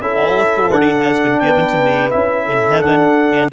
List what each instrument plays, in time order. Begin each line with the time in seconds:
0.00 tuba C#4, trombone E4, horn A4, trumpet E5
0.71 tuba D4, trombone D4, trumpet F#5
1.39 tuba B3, horn B4, trumpet G5
2.10 tuba C#4, trombone E4, trumpet E5
2.45 horn A4
2.80 trombone D4, tuba D4, trumpet F#5